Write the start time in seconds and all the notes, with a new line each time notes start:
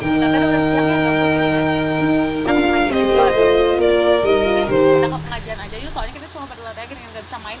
0.00 D#3 D#4 A#4 G5
1.99 D#4
2.44 D4 F4 F5
2.88 C4 G4 C5 D#5
3.14 A#3
3.33 A3 F4
3.78 A#3 A#4 D5
4.23 G3 D#4 D#5
4.44 F4
4.66 D#3 G4 C5